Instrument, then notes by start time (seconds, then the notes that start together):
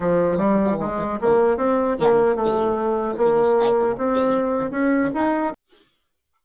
bassoon
0.00 F3
0.37 G3
0.79 G#3
1.20 A#3
1.57 C4
2.00 A#3
2.35 A3
3.17 A#3
3.97 C4
4.70 C#4
5.14 D#4